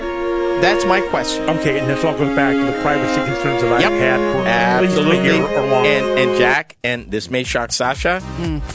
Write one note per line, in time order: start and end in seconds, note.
0.00 1.10 A#3
0.00 1.09 F4
0.00 1.64 A#4
0.00 1.09 C#5
1.09 2.19 C4
1.09 2.18 D#4
1.09 2.19 D#5
1.65 3.28 G#4
2.19 2.70 C#4
2.19 2.74 C#4
2.19 4.37 F5
2.70 3.28 C4
2.70 3.25 D#4
3.27 3.81 A#3
3.27 4.36 F4
3.27 5.46 C#5
3.81 4.35 G#3
4.35 5.45 F#3
4.35 5.45 A#4
4.35 6.54 D#5
5.45 6.54 G#3
5.45 6.00 G#4
5.45 6.54 C5
6.00 6.54 F#4